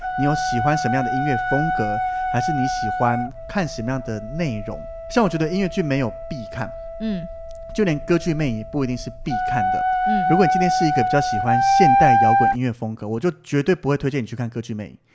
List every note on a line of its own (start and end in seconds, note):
0.00 3.26 F#5
3.26 9.26 E5
9.27 11.44 F#5
11.44 12.54 G5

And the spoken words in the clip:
你有喜欢什么样的音乐风格？还是你喜欢看什么样的内容？像我觉得音乐剧没有必看。嗯。就连歌剧魅影也不一定是必看的。嗯，如果你今天是一个比较喜欢现代摇滚音乐风格，我就绝对不会推荐你去看歌剧魅影，